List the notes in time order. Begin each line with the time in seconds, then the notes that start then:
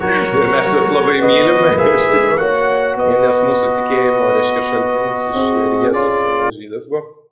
0.00 F#3 F#4 A#4 C#5
1.17 B3 B4 D#5
1.77 A#3 G#4 E5
2.09 G#3
2.35 A#3 F#4 C#5 F#5
2.95 B3 B4 D#5
5.33 C4 G#4
5.92 C#4 F4 D5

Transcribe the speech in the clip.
ir mes juos labai mylim, iš tikrųjų, nes mūsų tikėjimo, reiškia, šaltinis iš ir Jėzus, ne žydas buvo